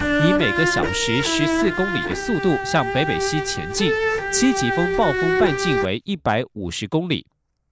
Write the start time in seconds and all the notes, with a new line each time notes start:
0.00 D4
0.40 F4
0.85 A#4
1.25 E4
1.68 F4
2.12 G4
3.79 A4
4.18 G4
5.02 F#4
5.46 G4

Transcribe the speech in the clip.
以每个小时十四公里的速度向北北西前进，七级风暴风半径为一百五十公里。